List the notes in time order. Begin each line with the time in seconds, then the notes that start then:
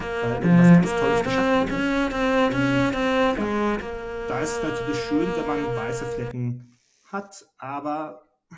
0.00 A#3
0.43 F3
0.83 A#3
1.25 C4
1.70 C#4
2.11 C4
2.52 C#4
2.93 C4
3.37 G#3
3.80 A#3